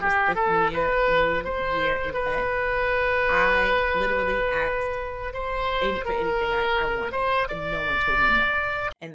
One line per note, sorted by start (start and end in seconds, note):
0.00 0.34 G4
0.34 0.70 A4
0.73 1.44 B4
1.44 2.13 C5
2.13 5.33 B4
5.33 6.05 C5
6.05 7.11 A#4
7.11 7.47 C5
7.48 8.91 D5